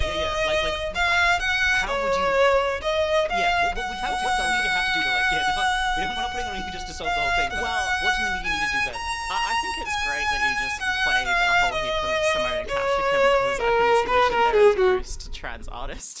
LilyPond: \new Staff \with { instrumentName = "violin" } { \time 4/4 \tempo 4 = 128 dis''2 f''4 fis''4 | cis''2 dis''4 f''4 | fis''1~ | fis''2. f''4 |
fis''2 gis''4 ais''4~ | ais''4 gis''2 fis''4 | f''4 dis''2 cis''4~ | cis''4 ais'4 b'8 ais'8 gis'8 fis'8 | }